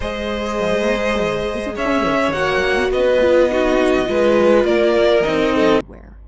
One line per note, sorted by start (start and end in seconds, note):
0.00 1.76 G#3
0.00 2.33 G#4
0.00 1.74 C5
0.00 1.75 D#5
1.74 2.33 C#4
1.74 2.91 C#5
1.74 2.32 E5
2.32 2.91 A#3
2.32 3.20 F#4
2.32 2.90 F#5
2.91 4.07 B3
2.91 3.50 B4
2.91 4.65 D#5
3.20 3.50 F4
3.50 4.05 D#4
3.50 4.09 F#4
4.05 4.64 G#3
4.05 5.21 F4
4.05 4.67 B4
4.64 5.22 A#3
4.64 5.54 A#4
4.64 5.22 D5
5.22 5.81 C4
5.22 5.81 D#4
5.22 5.80 D#5
5.54 5.81 A4